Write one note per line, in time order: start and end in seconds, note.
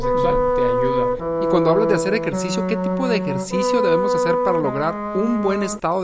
0.00 1.15 B3
1.18 2.30 E3
2.30 3.46 F#3
3.50 4.62 B3
4.62 5.77 G#3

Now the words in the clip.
sexual te ayuda. Y cuando hablas de hacer ejercicio, ¿qué tipo de ejercicio debemos hacer para lograr un buen estado